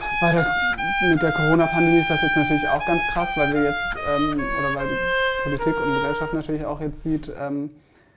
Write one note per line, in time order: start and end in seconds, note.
0.00 0.36 G#5
0.36 0.76 F5
0.77 1.16 G5
1.16 1.56 F5
1.59 2.79 G5
2.79 3.18 G#5
3.18 3.55 G5
3.55 3.95 F5
3.95 4.35 D#5
4.37 4.77 C#5
4.78 5.58 C5
5.59 6.39 A#4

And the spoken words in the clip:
bei der, mit der Corona-Pandemie ist das jetzt natürlich auch ganz krass, weil wir jetzt, ähm, oder weil die Politik und Gesellschaft natürlich auch jetzt sieht, ähm,